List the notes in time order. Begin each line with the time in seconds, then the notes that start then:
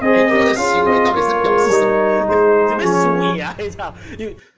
0.00 C4 G#4 C5 D#5
0.28 G4 A#4
0.56 C#4 F4 G#4 F5
0.85 C4 D#5
1.13 A#3 A#4 C#5
1.43 G#3
1.68 G3 D#4
2.27 G#3 G#4 C5
2.80 F3 C#4 C#5